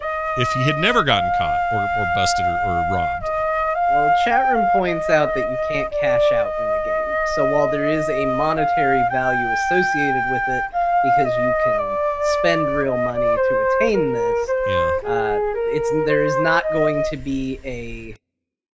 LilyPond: \new Staff \with { instrumentName = "flute" } { \time 4/4 \tempo 4 = 112 dis''2 f''2~ | f''2 dis''4 f''4 | g''8 f''8 dis''2 d''4 | dis''1 |
f''4 g''2. | f''4 dis''4 d''2 | dis''8 d''8 c''4 ais'4 c''4 | gis'4 ais'4 c''4 dis''4 | }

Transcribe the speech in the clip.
if he had never gotten caught or or busted or, or robbed? Well, chat room points out that you can't cash out in the game. So while there is a monetary value associated with it because you can spend real money to attain this, Yeah. uh it's there is not going to be a